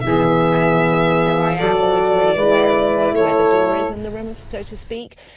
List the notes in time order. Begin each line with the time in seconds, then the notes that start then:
0.00 E3 B3 G#4 E5
1.57 F#3 F#4 A4 D5
2.35 G#3 E4 B4
3.12 A3 A4 C#5